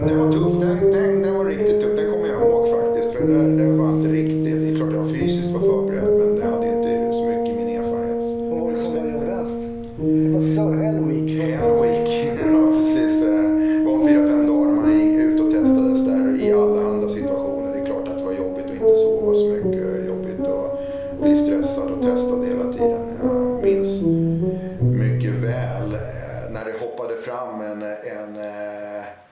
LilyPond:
\new Staff \with { instrumentName = "tuba" } { \time 4/4 \tempo 4 = 75 dis8 f8 g4 gis4 ais4 | dis2~ dis8 f8 g8 gis8 | ais1~ | ais8 dis2 ais4 dis'8~ |
dis'4. d'4 dis'4 c'8~ | c'8 gis4 cis'2 a8 | gis8 fis4 cis'4 d'8 cis'8 b8~ | b8 ais8 b8 g8 e8 fis8 b,4 | }